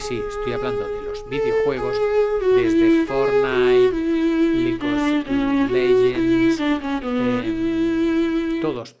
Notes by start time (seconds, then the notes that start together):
0.00 G#4
1.31 A4
1.77 G#4
2.40 F#4
2.63 E4
3.07 G#4
3.51 F#4
3.92 E4
4.80 D4
5.26 C#4
5.68 F#4
6.15 E4
6.58 D4
6.80 C#4
7.02 B3
7.43 E4